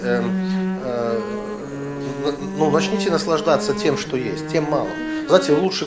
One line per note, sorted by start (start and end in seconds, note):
0.00 0.79 F#3
0.79 1.60 G#3
1.61 2.39 C#3
2.39 3.20 G3
3.22 4.03 G#3
4.05 4.85 D#3
4.85 5.24 D#4
5.24 5.65 C#4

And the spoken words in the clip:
эм, э, ну, начните наслаждаться тем, что есть, тем малым. Знаете, лучше